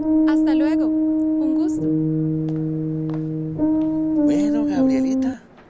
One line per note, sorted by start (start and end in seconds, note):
0.00 1.77 D#4
1.77 3.55 D#3
3.58 4.15 D#4
4.15 4.74 D4
4.74 5.34 C4